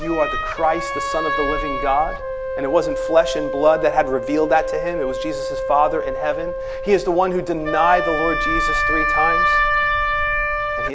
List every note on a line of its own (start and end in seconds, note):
0.00 0.55 D#5
0.56 2.19 C#5
2.19 7.65 C5
7.65 10.90 D5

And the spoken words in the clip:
You are the Christ, the Son of the living God. And it wasn't flesh and blood that had revealed that to him, it was Jesus' Father in heaven. He is the one who denied the Lord Jesus three times. And he